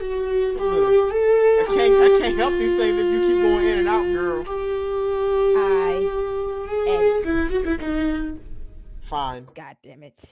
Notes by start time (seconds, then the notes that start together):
0.00 F#4
0.58 G4
1.10 A4
1.66 G4
2.22 F4
4.45 G4
6.67 G#4
7.24 E4
7.49 F#4
7.65 E4
7.80 D#4